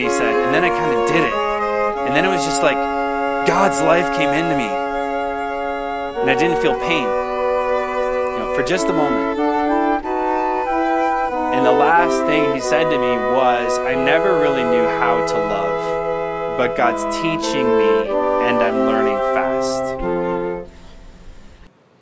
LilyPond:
<<
  \new Staff \with { instrumentName = "flute" } { \time 4/4 \tempo 4 = 93 cis''2 dis''4 f''4~ | f''1~ | f''4. fis''4 d''4.~ | d''4. e''4 fis''8 g''8 a''8~ |
a''8 g''4 fis''4 e''4 dis''8~ | dis''4. e''2~ e''8~ | e''2. c''4 | d''4 e''2 a'4 | }
  \new Staff \with { instrumentName = "violin" } { \time 4/4 gis'4 ais'8 cis''4 c''8 cis''4~ | cis''1~ | cis''2~ cis''8 b'4.~ | b'4. a'2 b'8~ |
b'2 a'8 g'8 a'8 b'8~ | b'1~ | b'2. a'4 | g'2. f'4 | }
  \new Staff \with { instrumentName = "saxophone" } { \time 4/4 f'2 gis'2~ | gis'1~ | gis'4. fis'2~ fis'8~ | fis'4. e'4 d'8 e'8 fis'8~ |
fis'8 e'4 dis'4 e'4 fis'8~ | fis'4. gis'2~ gis'8~ | gis'2 e'2 | d'4 c'2. | }
  \new Staff \with { instrumentName = "bassoon" } { \time 4/4 cis'8 c'8 ais4 gis4 cis'4~ | cis'1~ | cis'4. ais4 b4.~ | b4. cis'4 d'4 dis'8~ |
dis'8 e'4 b4 c'4 b8~ | b4. e2~ e8~ | e2 gis4 a4 | b4 c'4 c4 f4 | }
>>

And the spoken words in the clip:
he said, And then I kind of did it. And then it was just like God's life came into me. And I didn't feel pain. You know, for just a moment. And the last thing he said to me was, I never really knew how to love, but God's teaching me and I'm learning fast.